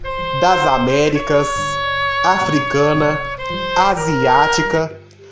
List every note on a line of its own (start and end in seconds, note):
0.04 1.13 C5
1.13 3.38 C#5
3.38 3.94 C5
3.96 4.81 A#4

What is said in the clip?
das Américas, africana, asiática,